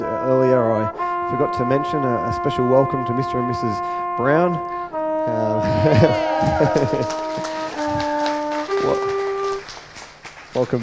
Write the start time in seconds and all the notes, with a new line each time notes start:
0.00 E4
0.97 F4
4.91 D#4
7.75 D4
8.68 G4